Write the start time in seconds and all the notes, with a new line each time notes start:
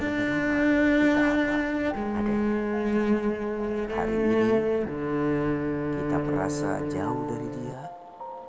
0.00 D4
1.95 G#3
3.88 A3
4.85 D3